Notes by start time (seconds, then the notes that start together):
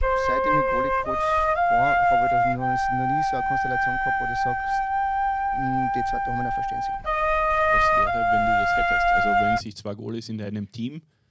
0.01 C5
1.04 D#5
1.55 F5
2.56 G5
7.04 D#5
8.06 F5